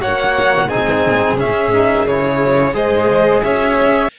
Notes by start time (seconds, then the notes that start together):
0.00 A#3 F#4 C#5 F#5
0.68 C4 D#4 G#4 G#5
1.37 C#4 E5
1.73 D#4
2.06 C#3 E4 C#5
2.73 G#3 G#4 C5 D#5
3.43 C#4 C#5 E5